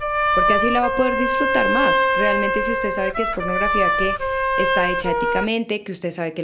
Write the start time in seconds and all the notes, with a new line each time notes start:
0.00 D5
0.81 C5
3.13 E5
3.39 D5
4.19 C5
5.03 A#4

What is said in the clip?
porque así la va a poder disfrutar más. Realmente si usted sabe que es pornografía que está hecha éticamente, que usted sabe que